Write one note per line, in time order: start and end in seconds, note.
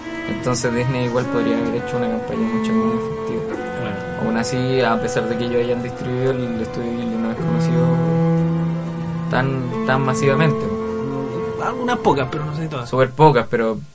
0.00 0.59 E4
0.59 1.18 D#4
1.20 1.77 C#4
1.77 2.34 B3
2.34 3.51 A3
3.55 7.37 B3
7.39 9.72 E3
9.72 12.07 A3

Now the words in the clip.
Entonces Disney igual podría haber hecho una campaña mucho más efectiva. Claro. Aún así, a pesar de que ellos hayan distribuido, el estudio Ghibli no es conocido tan tan masivamente. Algunas pocas, pero no sé todas. Súper pocas, pero